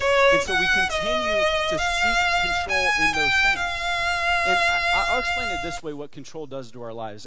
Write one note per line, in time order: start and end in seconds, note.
0.00 0.45 C#5
0.47 0.89 F#5
0.89 1.78 D#5
1.78 2.67 F5
2.69 3.13 G#5
3.13 3.56 G5
3.56 5.80 F5